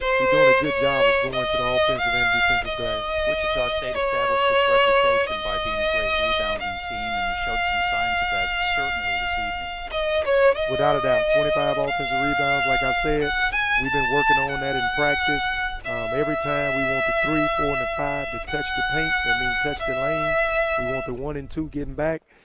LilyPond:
\new Staff \with { instrumentName = "violin" } { \time 4/4 \tempo 4 = 91 c''4 cis''4 dis''4 f''4 | dis''2 cis''2 | dis''2 f''2~ | f''2. dis''8 cis''8 |
dis''2 f''2 | fis''8 gis''8 a''4 fis''2 | e''1 | fis''2 e''2 | }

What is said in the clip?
He's doing a good job of going to the offensive and defensive glass. Wichita State established its reputation by being a great rebounding team, and you showed some signs of that certainly this evening. Without a doubt, 25 offensive rebounds. Like I said, we've been working on that in practice. Um, every time we want the three, four, and the five to touch the paint. That means touch the lane. We want the one and two getting back.